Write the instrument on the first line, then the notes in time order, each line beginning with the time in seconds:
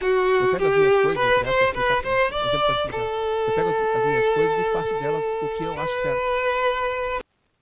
violin
0.01 F#4
0.58 G4
1.15 B4
1.44 C5
1.74 B4
2.03 C5
2.31 D5
2.91 A4
5.76 B4